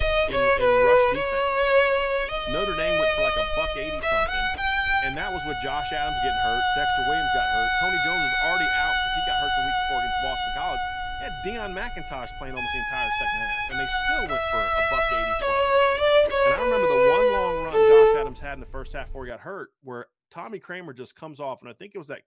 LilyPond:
\new Staff \with { instrumentName = "violin" } { \time 4/4 \tempo 4 = 105 dis''8 cis''8 b'4 cis''2 | dis''2. e''8 fis''8 | g''4 fis''2.~ | fis''1~ |
fis''1~ | fis''2 gis''2 | fis''4 e''2 cis''4 | d''8 cis''8 b'2 a'4 | }